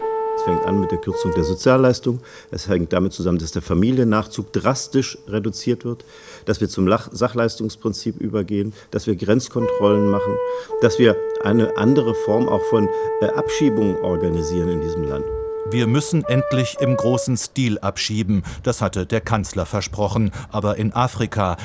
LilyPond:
\new Staff \with { instrumentName = "horn" } { \time 4/4 \tempo 4 = 111 a'2 ais'4 a'4~ | a'1~ | a'1~ | a'1~ |
a'4.~ a'16 b'2 a'16~ | a'1~ | a'1~ | a'2 d''4 cis''4 | }